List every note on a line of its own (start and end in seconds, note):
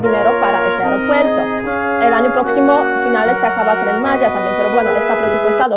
0.00 0.80 A#3
0.00 0.83 F4
0.00 1.22 A#4
0.00 0.81 C#5
0.81 1.63 C4
0.81 1.63 D#4
0.81 1.61 D#5
1.25 2.44 G#4
1.63 2.43 C#4
1.63 3.24 C#4
1.63 2.43 F5
2.43 3.25 A#3
2.43 3.24 F#4
2.43 4.01 F#5
3.24 4.04 F#3
3.24 4.84 F#4
3.24 4.04 A#4
4.01 4.83 B3
4.01 5.63 B4
4.01 4.81 D#5
4.83 5.24 A#3
4.83 5.63 G#4
4.83 5.63 E5
5.25 5.63 G#3